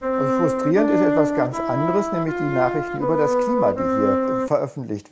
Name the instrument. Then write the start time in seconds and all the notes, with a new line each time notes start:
bassoon
0.01 C4
0.74 D4
1.52 E4
2.26 F4
3.00 B3
3.75 C4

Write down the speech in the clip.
Also frustrierend ist etwas ganz anderes, nämlich die Nachrichten über das Klima, die hier veröffentlicht